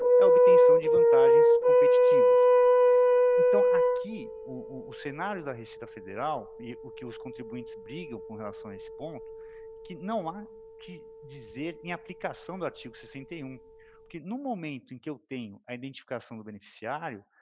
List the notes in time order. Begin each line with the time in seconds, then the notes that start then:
0.00 B4
0.83 A#4
1.62 B4
4.08 A4